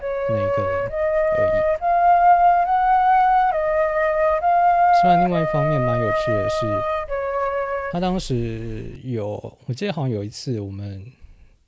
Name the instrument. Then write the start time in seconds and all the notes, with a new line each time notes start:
flute
0.00 C#5
0.89 D#5
1.79 F5
2.65 F#5
3.51 D#5
4.40 F5
5.30 D#5
7.07 C#5